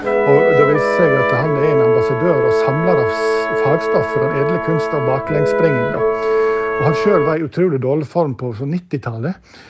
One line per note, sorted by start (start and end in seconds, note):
0.00 1.40 G#3
0.00 0.72 B3
0.00 1.42 B4
0.00 0.74 E5
0.73 7.33 E4
0.73 1.43 D5
1.42 5.25 A3
1.42 5.26 A4
1.42 5.26 C#5
5.26 5.96 G#3
5.26 5.95 B4
5.26 5.96 B4
5.96 7.33 A3
5.96 7.33 A4
5.96 7.33 C#5